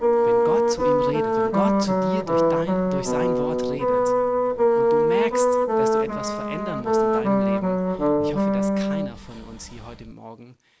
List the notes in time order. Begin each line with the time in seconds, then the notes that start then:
0.00 A#3
0.76 B3
1.12 A3
1.51 G3
1.85 F#3
2.25 E3
2.66 F#3
3.03 B2
3.78 B3
4.57 A#3
5.30 B3
5.67 A3
6.07 G#3
6.84 A3
7.23 G3
7.61 F#3
7.97 D3
8.34 G3